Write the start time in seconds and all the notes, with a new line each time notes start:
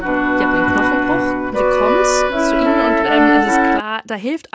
0.00 B2 D4 F#4 B4
1.53 B3 F#4 B4 D5
2.28 C#4 E4 E5
2.65 A4
3.03 D4 F#5
3.44 C#4 E4